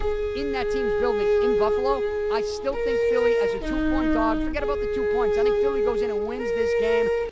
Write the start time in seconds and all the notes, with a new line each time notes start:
0.00 G#4
2.72 A#4
3.61 D#4
4.57 G#4
6.39 A#4